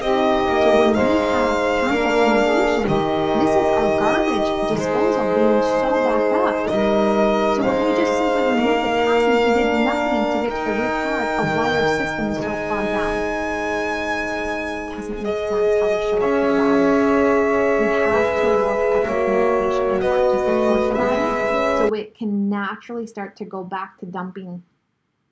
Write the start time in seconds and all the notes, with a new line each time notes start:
0.00 C4 D#4 G4 D#5
0.49 A#3
0.94 G#3 C5 F5
1.87 A#3 D4 A#4
2.41 G#4
2.84 D#3 D#4 G4 D#5
4.76 G#3 G#4 C5
6.67 G3 A#4 D#5
7.61 G#3 C5 F5
8.58 A#3 A#4
9.53 D4
10.48 D#4 G5
11.42 D#3
12.38 G#3 C5 G#5
15.24 G#4 D#5
16.19 C#4 C#5 E5
18.11 G#3 B4
19.05 A#3 F#4 C#5
20.01 B3 B4 D#5
20.46 A3
20.94 G#3 B3 E5
21.47 C#4